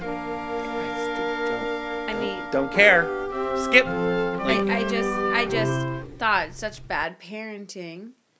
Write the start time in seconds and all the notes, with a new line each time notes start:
0.00 A#3 D4 A#4 F5
2.77 B3 G4
3.29 C4 E5
3.83 F3 A4 F5
4.37 G3 G4 D5
4.65 B3 C5
4.79 A3
4.94 B3 D5
5.48 C3 E4 C5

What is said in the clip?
yeah, I just don't. I don't- mean- don't care. Skip. Like, I, I just I just thought such bad parenting